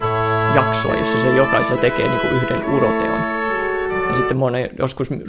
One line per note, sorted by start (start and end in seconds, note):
0.00 0.86 A2
0.00 0.85 A3
0.00 0.84 E4
0.00 1.31 C#5
0.85 1.73 A3
0.85 3.45 E4
0.85 1.75 A4
1.31 1.73 D5
1.73 2.61 G#3
1.73 2.64 B4
1.73 2.60 E5
2.62 3.48 A3
2.62 4.34 A4
2.62 3.89 C#5
3.48 3.91 G#3
3.48 4.34 F#4
3.89 4.34 F#3
3.89 4.32 D5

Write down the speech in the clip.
jaksoa, jossa se jokaisessa tekee niin kuin yhden uroteon. Ja sitten mä oon joskus,